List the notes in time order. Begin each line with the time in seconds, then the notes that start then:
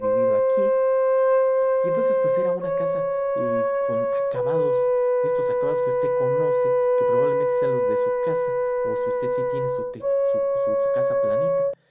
0.00 C5
2.60 C#5
4.34 B4
10.00 C#5